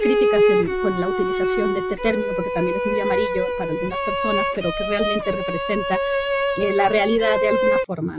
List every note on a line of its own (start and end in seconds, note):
0.00 0.65 G#4
0.66 1.96 F#4
1.97 3.90 B4
3.90 4.55 C#5
4.60 5.23 D#5
5.23 7.18 C#5
7.19 7.84 C5